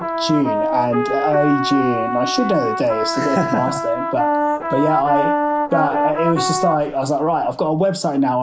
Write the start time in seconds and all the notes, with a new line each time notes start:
0.00 E4
0.44 D#4
0.92 G#4
1.32 F#4
2.89 E4
4.16 D4
4.61 E4
5.05 D4
5.69 C#4
5.92 D4
6.14 E4
6.35 F#4